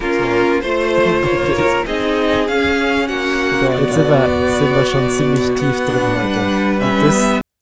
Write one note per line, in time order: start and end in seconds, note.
0.00 0.62 A#3
0.00 0.63 C#4
0.00 0.62 F4
0.00 0.60 A#4
0.60 1.22 A3
0.60 1.86 F4
0.60 1.22 C5
0.60 1.54 C5
1.22 1.84 A#3
1.22 1.84 C#5
1.54 1.85 A#4
1.86 2.48 C4
1.86 2.48 D#4
1.86 3.08 G#4
1.86 2.47 D#5
2.47 3.09 C#4
2.47 3.73 C#4
2.47 3.07 F5
3.07 3.71 A#3
3.07 6.17 F#4
3.07 3.69 F#5
3.69 4.95 B3
3.69 5.86 B3
3.69 5.55 D5
4.95 5.57 B2
5.58 6.20 B3
5.58 6.80 F#5
5.86 6.79 D4
6.18 7.41 G3
6.18 7.41 B4
6.80 7.11 C#4
6.80 7.41 E5
7.11 7.41 B3